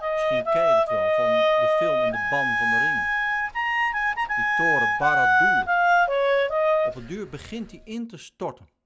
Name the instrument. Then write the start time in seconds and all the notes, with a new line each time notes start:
clarinet
0.00 D#5
0.44 E5
0.86 D#5
2.12 G#5
3.54 A#5
3.92 G#5
4.15 A#5
4.28 G#5
5.00 F#5
5.65 F5
6.07 C#5
6.49 D#5